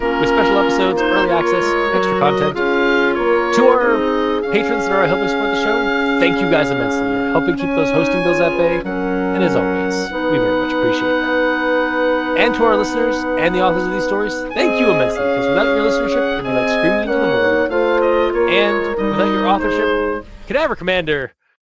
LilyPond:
<<
  \new Staff \with { instrumentName = "oboe" } { \time 4/4 \tempo 4 = 95 ais'4. c''8 cis''4. dis''8 | f''4 cis''4 dis''4 f''4~ | f''1 | gis''2 fis''2~ |
fis''1~ | fis''2. gis''4 | f''4. fis''8 gis''4 fis''4 | f''8 dis''8 cis''4 dis''4 c''4 | }
  \new Staff \with { instrumentName = "horn" } { \time 4/4 f'2 ais'2 | gis'4 ais'4 gis'2~ | gis'1 | cis''4. b'8 ais'2 |
b'1~ | b'2. dis''4 | cis''2 dis''4 cis''4 | c''4 ais'2 gis'4 | }
  \new Staff \with { instrumentName = "clarinet" } { \time 4/4 cis'4. dis'8 f'4 fis'4 | f'2 dis'4 cis'4~ | cis'1~ | cis'8 dis'8 f'4 cis'2 |
dis'1~ | dis'2. gis'4~ | gis'2. cis'8 dis'8 | f'2 dis'2 | }
  \new Staff \with { instrumentName = "bassoon" } { \time 4/4 ais2~ ais8 gis8 fis4 | cis'4 ais4 c'4 cis'4~ | cis'2 cis2 | cis'4 cis4 fis2 |
b1~ | b2. c'4 | cis'2 c'4 ais4 | a4 ais8 gis8 g4 gis4 | }
>>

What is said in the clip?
with special episodes, early access, extra content. To our patrons that are helping support the show, thank you guys immensely. You're helping keep those hosting bills at bay. And as always, we very much appreciate that. And to our listeners and the authors of these stories, thank you immensely because without your listenership, it'd be like screaming into the void. And without your authorship, Cadaver Commander,